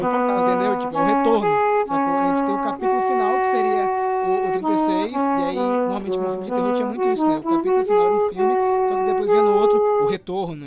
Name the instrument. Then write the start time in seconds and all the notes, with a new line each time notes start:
saxophone
0.01 B3
0.91 C#4
1.39 G#4
1.85 C#4
2.78 F#4
4.60 D#4
5.09 C#4
5.53 B3
6.02 F#3
6.47 B3
6.95 F#4
7.15 D#4
7.41 E4
7.63 F#4
7.84 G#4
8.33 F#4
9.23 G#4